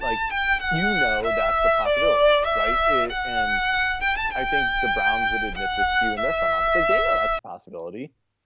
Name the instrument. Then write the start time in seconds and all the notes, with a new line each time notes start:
violin
0.00 A5
0.30 G5
0.60 F#5
1.24 E5
1.85 D5
2.44 E5
3.10 F#5
4.01 G5
4.16 A5
4.30 G5
5.55 F#5
6.17 E5